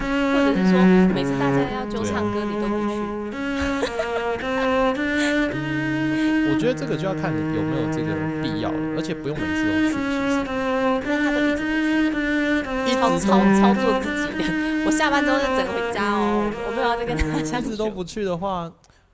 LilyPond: \new Staff \with { instrumentName = "cello" } { \time 4/4 \tempo 4 = 109 cis'4 fis4 cis4 gis4~ | gis2 cis'4 ais4 | c'4 d'4 dis'2 | dis1~ |
dis4 dis'4 cis'4 c'4 | d'4 dis'4 d'4 c'4 | g4 c'8 d'8 dis'4. d'8 | c'8 ais8 gis4 ais4 dis4 | }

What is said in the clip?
或者是说，每次大家要 就唱歌，你都不去。嗯，我觉得这个就要看有没有这个必要了，而且不用每一次都去。其实，但他都一直不去嘞，一直操操作自己的。我下班之后就整个回家哦，我没我没有要再跟他相处。一直都不去的话，